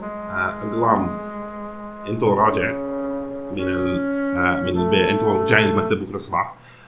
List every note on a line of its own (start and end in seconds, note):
0.00 2.35 G#3
2.41 3.56 C#3
3.56 4.74 C#4
4.74 5.92 A3